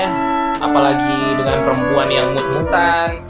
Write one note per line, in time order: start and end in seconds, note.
0.00 0.58 C#4
0.00 0.60 E4
0.00 0.59 E5
0.00 0.58 A5
0.59 1.18 D4
0.59 1.48 D4
0.59 0.88 A4
0.59 1.18 F#5
0.89 1.47 D5
1.19 1.45 G#3
1.19 1.76 E5
1.45 1.74 A#3
1.45 1.77 C#4
1.45 2.06 C#5
1.76 2.35 B3
1.76 2.04 D4
1.76 2.33 D5
2.04 2.33 F#4
2.04 2.64 B4
2.33 2.93 E3
2.33 2.62 G4
2.33 2.62 C#5
2.64 2.93 C#4
2.64 2.79 A#4
2.64 2.78 D5
2.78 2.93 G#4
2.78 2.93 E5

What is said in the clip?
ya, apalagi dengan perempuan yang mut-mutan,